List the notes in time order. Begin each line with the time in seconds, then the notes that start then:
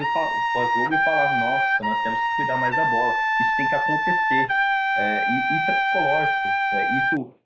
0.00 A#5
0.90 G5
1.82 A#5
2.71 A5
4.48 G5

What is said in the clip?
e, pós e falar, nossa, nós temos que cuidar mais da bola. Isso tem que acontecer. É, isso é psicológico. É, isso